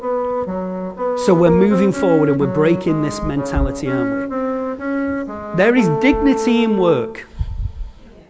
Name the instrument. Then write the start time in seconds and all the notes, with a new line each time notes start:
bassoon
0.00 B3
0.46 F#3
0.96 B3
1.44 A#3
1.69 C4
1.90 C#4
2.39 F#3
2.85 G#3
3.34 C#3
3.84 C#4
4.29 C4
4.78 C#4
5.27 G#3
5.74 A3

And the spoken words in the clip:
So we're moving forward and we're breaking this mentality, aren't we? There is dignity in work.